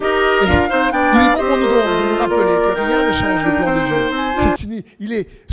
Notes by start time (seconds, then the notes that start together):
0.00 D#4 G4 A#4 D#5
0.46 D4 F4 F5
0.68 C4 D#4 C5
0.91 B3 D4 D5 G5
1.14 F5
1.35 C4 G4 C5 D#5
1.61 A#3
1.82 A3 F4
2.28 A#3 A#4 D5
2.74 D#3 D#4 G5
3.21 D#4
3.42 D4
3.65 C4 C5
3.89 A#3
4.10 C4
4.16 G#5
4.33 D4 F4